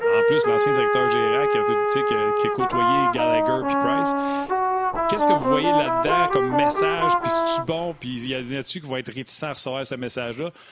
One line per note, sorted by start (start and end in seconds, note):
0.00 0.43 A#4
0.43 2.58 G#4
2.59 2.70 F#4
2.71 3.16 F4
3.16 3.60 D#4
3.60 4.48 C#4
4.48 4.94 F#4
4.95 5.17 E4
5.17 5.40 D4
5.43 5.62 C4
5.62 5.84 D4
5.84 6.07 E4
6.08 6.30 F4
6.30 6.51 G4
6.51 6.74 D4
6.74 6.97 G4
7.00 7.21 F4
7.21 7.66 E4